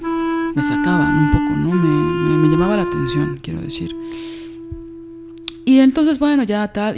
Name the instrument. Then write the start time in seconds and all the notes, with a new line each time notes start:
clarinet
0.00 E4
0.54 D4
1.68 F4
3.36 E4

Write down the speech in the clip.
me sacaba un poco, ¿no? Me, me, me llamaba la atención, quiero decir. Y entonces, bueno, ya tal.